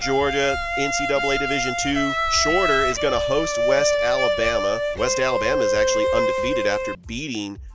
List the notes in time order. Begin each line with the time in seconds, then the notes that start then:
0.00 F5
1.94 E5
2.95 D5
4.98 C5